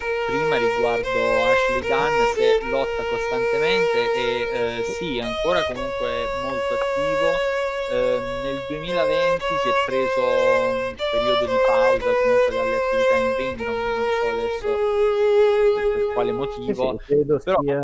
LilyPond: \new Staff \with { instrumentName = "violin" } { \time 4/4 \tempo 4 = 115 ais'2 c''4. ais'8~ | ais'8 a'8 ais'2.~ | ais'2 dis''4 cis''4~ | cis''1~ |
cis''4 c''4 cis''4 c''4~ | c''4 d''4 c''4 b'4 | c''2 ais'2 | gis'1 | }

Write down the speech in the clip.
prima riguardo Ashley Dunn se lotta costantemente e eh, sì, ancora comunque molto attivo. Eh, nel 2020 si è preso un periodo di pausa comunque dalle attività in ring, non, non so adesso per, per quale motivo. Sì, sì, credo sia,